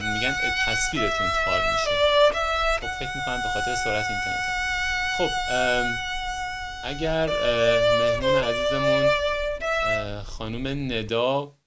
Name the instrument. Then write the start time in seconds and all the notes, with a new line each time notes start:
violin
0.00 F#5
0.95 E5
1.85 D5
2.33 E5
2.81 F#5
7.27 D5
8.21 C5
8.42 D5
9.60 E5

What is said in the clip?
میگن تصویرتون تار میشه. خب فکر می‌کنم به خاطر سرعت اینترنته. خب اگر مهمون عزیزمون خانم ندا